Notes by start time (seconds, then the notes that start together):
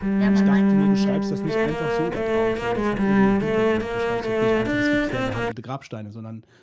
0.01 G3
1.48 A3
1.69 A#3
2.15 A3
2.57 A#3
2.75 G#3
2.98 G3
3.40 A3
3.81 A#3
4.23 A3
4.65 D4
5.12 C4
5.32 A#3